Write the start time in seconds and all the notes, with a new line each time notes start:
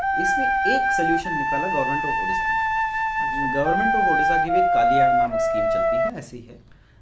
0.00 G5
1.23 A5
3.64 G5
4.47 F5
5.29 E5